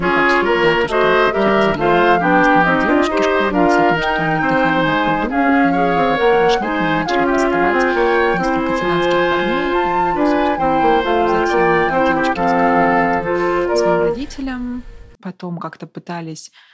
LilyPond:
<<
  \new Staff \with { instrumentName = "flute" } { \time 4/4 \tempo 4 = 136 cis''2 dis''4 e''4 | f''4 g''4 dis''2 | f''4 g''2 gis''4 | f''2 fis''4 gis''4 |
f''8 e''8 f''8 g''2 gis''8~ | gis''2 a''4 gis''4 | g''4 f''8 g''2~ g''8 | f''2 c''4 d''4 | }
  \new Staff \with { instrumentName = "oboe" } { \time 4/4 gis'4 ais'4 c''4 ais'4 | c''4 g'2 c''4 | ais'2 c''2 | gis'4 cis''2 c''4 |
gis'8 g'8 gis'4 cis''4 c''4~ | c''2. b'4 | c''2 d''4 c''8 g'8 | a'2. ais'4 | }
  \new Staff \with { instrumentName = "clarinet" } { \time 4/4 f'2 fis'4 g'4 | f'4 d'4 dis'8 f'8 g'4 | f'4 dis'2. | cis'4 gis'4 ais'4 dis'4 |
f'2. e'4 | f'1 | e'4 f'2 e'4 | c'2 f'2 | }
  \new Staff \with { instrumentName = "bassoon" } { \time 4/4 cis'4 ais4 a4 g4 | a4 b4 c'8 d'8 dis'4 | d'4 dis'4 c'4 gis4 | cis'4. c'8 ais4 gis4 |
cis'4. c'8 ais4 c'4 | f2 f'4 d'4 | c'8 ais8 a4 ais4 c'4 | f2. ais4 | }
>>